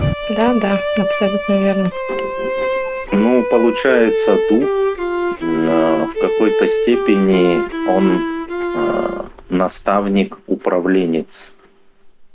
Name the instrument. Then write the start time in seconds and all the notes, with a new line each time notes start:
violin
0.00 D5
1.91 C5
3.08 B4
3.86 A4
4.61 G4
4.98 F4
5.40 E4
6.14 A4
6.91 G4
7.31 F4
7.71 E4
8.48 F4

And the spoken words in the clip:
Да, да, абсолютно верно. Ну, получается, дух в какой-то степени он а, наставник, управленец